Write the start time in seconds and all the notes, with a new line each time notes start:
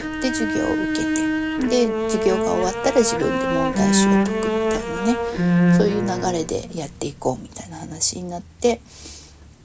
0.00 D#4
1.65 A3
2.67 A#3
3.20 C4
3.74 G3
4.27 A3
4.79 A#3
5.37 F3
5.87 A#2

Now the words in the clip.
で授業を受けてで授業が終わったら自分で問題集を解くみたいなねそういう流れでやっていこうみたいな話になって